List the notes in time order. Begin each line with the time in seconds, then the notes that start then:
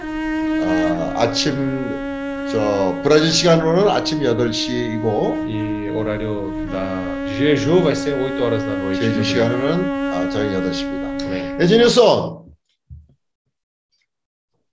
0.00 D#4
0.96 C#4
3.81 D#4
6.67 C#4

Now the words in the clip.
아, 아침 저 브라질 시간으로는 아침 8시이고 E horário da, de Jeju vai ser 8 horas da noite. 제주 no domingo. 시간으로는 아, 저녁 8시입니다. Amém. 에지니슨